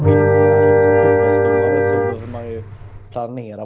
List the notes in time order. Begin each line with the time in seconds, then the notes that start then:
0.00 G2 A#3 D4 G4